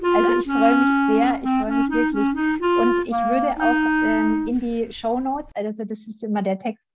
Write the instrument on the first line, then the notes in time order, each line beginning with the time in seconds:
clarinet
0.00 F4
0.44 C#4
1.41 C4
1.66 C#4
1.88 D#4
2.11 C#4
2.33 D#4
2.59 F4
3.08 A#3
3.56 D#4